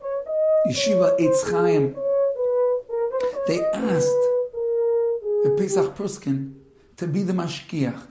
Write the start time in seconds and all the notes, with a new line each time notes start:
0.00 C#5
0.26 D#5
0.74 C#5
1.21 C5
1.43 G#4
1.93 C#5
2.35 B4
2.89 A#4
3.11 C5
3.20 B4
3.33 C#5
3.55 D#5
3.79 B4
4.53 A#4
5.21 G#4
5.68 G4